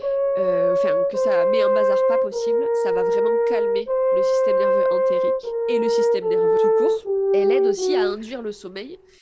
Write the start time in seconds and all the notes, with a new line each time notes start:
0.00 C#5
1.13 C5
2.32 A#4
3.86 C5
5.43 A#4
6.21 A4
7.04 G4
7.77 F#4